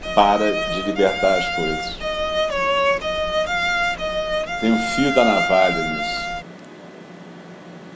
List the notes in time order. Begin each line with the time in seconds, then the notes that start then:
0.02 D#5
0.95 F5
2.00 D#5
2.50 C#5
3.01 D#5
3.46 F5
3.98 D#5
4.46 F5